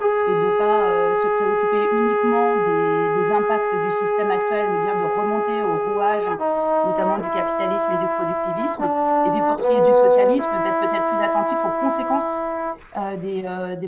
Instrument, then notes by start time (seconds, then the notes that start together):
trombone
0.00 G#4
6.39 D#4
7.19 E4
8.79 D4
9.60 B3
10.38 E4